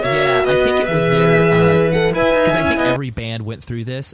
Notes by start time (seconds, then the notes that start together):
0.00 A#3 F#4 C#5 E5
0.44 B3 B4 D#5
0.86 E3 G#4 E5
1.91 A4 F#5
2.12 E4 B4 E5 G#5
2.33 D#4
2.55 C#4 E4
2.76 B3 D#5